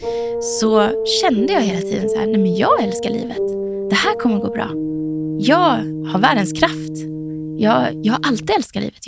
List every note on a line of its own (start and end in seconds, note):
0.02 0.66 A#3
0.66 1.33 A3
1.34 2.00 G3
2.00 2.66 A3
2.66 3.33 A#3
3.34 4.01 G3
4.02 4.65 A#3
4.65 8.48 D#3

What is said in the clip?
så kände jag hela tiden så här, nej men jag älskar livet. Det här kommer gå bra. Jag har världens kraft. Jag, jag har alltid älskat livet.